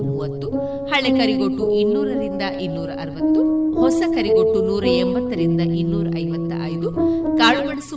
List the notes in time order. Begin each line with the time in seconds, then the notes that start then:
0.00 C#3
0.51 C#4
1.05 C4
1.59 G#3
2.12 C#4
3.19 D#4
3.75 E4
4.26 A3
4.82 B3
5.34 E3
6.96 E4
7.23 D#4
7.49 C#4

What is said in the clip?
ಮೂವತ್ತು, ಹಳೆ ಕರಿಗೊಟ್ಟು ಇನ್ನೂರರಿಂದ ಇನ್ನೂರ ಅರವತ್ತು, ಹೊಸ ಕರಿಗೊಟ್ಟು ನೂರ ಎಂಬತ್ತರಿಂದ ಇನ್ನೂರ ಐವತ್ತ ಐದು ಕಾಳುಮೆಣಸು